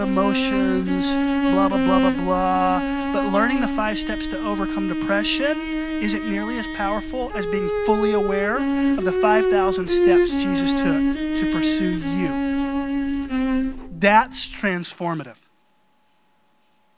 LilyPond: \new Staff \with { instrumentName = "viola" } { \time 4/4 \tempo 4 = 140 c'2 cis'2 | c'4 cis'2.~ | cis'4 dis'2.~ | dis'1~ |
dis'4 gis'2. | cis'4 fis'2 f'4 | cis'2 dis'2 | cis'2. c'4 | }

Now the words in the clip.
emotions, blah, blah, blah, blah, blah. But learning the five steps to overcome depression isn't nearly as powerful as being fully aware of the 5,000 steps Jesus took to pursue you. That's transformative.